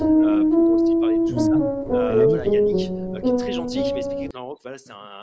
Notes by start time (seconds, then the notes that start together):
0.00 D#4
0.51 E4
1.36 D#4
1.58 C#4
1.89 B3
2.12 A3
2.45 G#3
2.71 F#3
3.23 B3
3.75 C#4